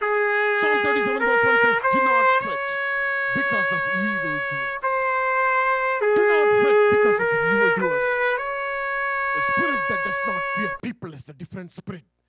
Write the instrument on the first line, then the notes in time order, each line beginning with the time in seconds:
trumpet
0.01 G#4
1.19 A#4
1.83 C5
2.40 C#5
4.83 C5
6.01 G#4
7.18 A#4
7.81 B4
8.37 C#5